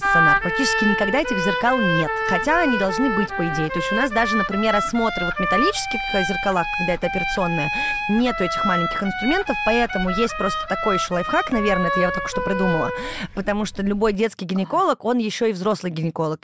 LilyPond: \new Staff \with { instrumentName = "oboe" } { \time 4/4 \tempo 4 = 146 g'4 a'2 b'4 | c''4 a'4 b'4 a'4 | g'4 c''4 d''4 e''4 | f''4 d''4 g''2 |
gis''4 g''4 gis''2 | e''2 fis''4 gis''4 | fis''8 e''8 dis''4 e''4 dis''4 | cis''2 b'2 | }